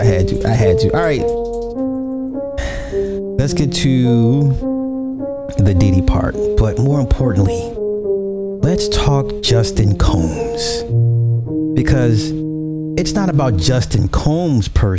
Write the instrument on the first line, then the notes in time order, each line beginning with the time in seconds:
tuba
0.00 G3
0.60 A3
1.17 A#3
1.74 C4
2.34 C#4
2.91 G3
3.48 F3
4.03 A#3
4.60 C4
5.19 C#4
5.74 C4
6.32 G#3
6.89 C#4
7.19 C4
7.45 A#3
7.74 G#3
8.03 G3
8.59 G#3
9.46 G3
9.75 F3
10.02 D#3
10.35 A#3
10.88 A#2
11.46 D#3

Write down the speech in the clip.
I had to. I had to. All right. Let's get to the Diddy part. But more importantly, let's talk Justin Combs. Because it's not about Justin Combs per